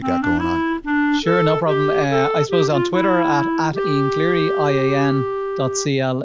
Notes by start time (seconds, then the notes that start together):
0.01 C4
0.21 D4
0.38 E4
0.84 D4
1.22 A4
1.65 G4
2.08 A4
2.48 G4
2.70 F4
2.90 E4
3.72 G4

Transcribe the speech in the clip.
you got going on? Sure, no problem. Uh, I suppose on Twitter at, at Ian Cleary, I A N dot C L